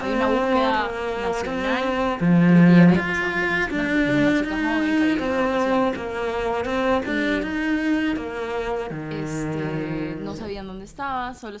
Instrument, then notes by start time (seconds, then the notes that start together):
cello
0.00 C4
0.74 A#3
1.45 C4
2.20 F3
2.95 F4
3.70 D4
4.44 D#4
5.19 C4
5.95 A#3
6.65 C4
7.05 D4
7.42 D#4
8.16 A#3
8.90 D#3